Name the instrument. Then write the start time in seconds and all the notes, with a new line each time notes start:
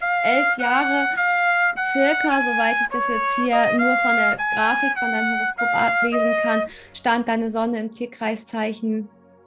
trumpet
0.00 F5
0.59 F#5
1.16 F5
1.76 F#5
2.30 G#5
2.90 C#5
3.52 D#5
3.78 F5
4.37 G#5
4.95 F#5
5.57 F5
6.11 D#5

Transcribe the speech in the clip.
elf Jahre circa, soweit ich das jetzt hier nur von der Grafik von deinem Horoskop ablesen kann, stand deine Sonne im Tierkreiszeichen